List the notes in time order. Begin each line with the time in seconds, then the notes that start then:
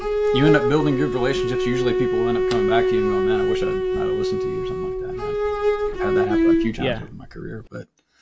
0.00 G#4
0.76 F#4
5.18 G#4
5.94 F#4
6.29 E4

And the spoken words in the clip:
you end up building good relationships. Usually people end up coming back to you and going man i wish i'd, I'd listened to you or something like that. Man i've had that happen a few times Yeah. in my career but